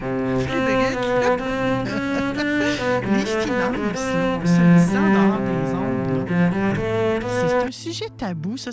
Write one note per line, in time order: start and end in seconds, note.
0.00 0.47 C3
0.48 0.93 C4
0.93 1.38 B3
1.38 1.85 C4
1.89 2.35 C#4
2.35 2.78 D4
2.78 3.01 B3
3.04 3.24 G3
3.24 3.47 A3
3.47 3.70 B3
3.75 3.93 G#3
3.93 4.40 C4
4.42 4.88 F3
4.88 5.33 G3
5.33 6.26 C3
6.29 6.51 F3
6.51 6.75 G3
6.76 7.21 A3
7.21 7.68 B3